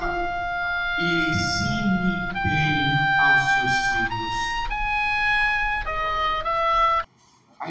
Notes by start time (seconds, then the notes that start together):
0.00 F5
2.34 G5
4.10 A#5
4.70 G#5
5.85 D#5
6.44 E5